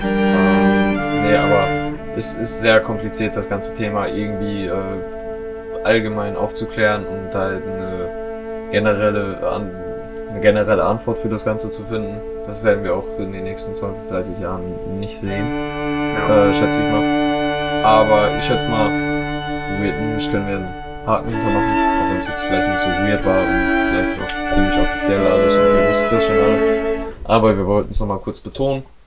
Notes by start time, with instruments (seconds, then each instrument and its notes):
0.00 cello G3, viola D4, violin A#4 G5
0.95 cello D3, violin A4 F5
1.91 cello A3, viola C#4, violin E5
15.25 cello D3, viola D4, violin F#5
21.29 cello C#4, viola E4, violin A5
22.25 viola D4, cello D4, violin F#5
23.20 cello C#4, viola E4, violin G5
24.18 cello D4, viola D4, violin F#5
25.15 cello G#3, violin B4 E5
26.12 cello A3, viola C#4, violin A4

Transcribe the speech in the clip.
Ähm, nee, aber es ist sehr kompliziert, das ganze Thema irgendwie äh, allgemein aufzuklären und da halt eine generelle, an, eine generelle Antwort für das Ganze zu finden. Das werden wir auch in den nächsten 20, 30 Jahren nicht sehen Ja. äh, schätze ich mal. Aber ich schätze mal, Weird News können wir einen Haken hintermachen, auch wenn es jetzt vielleicht nicht so weird war und vielleicht auch ziemlich offiziell alles und ihr wusstet das schon alles. Aber wir wollten es nochmal kurz betonen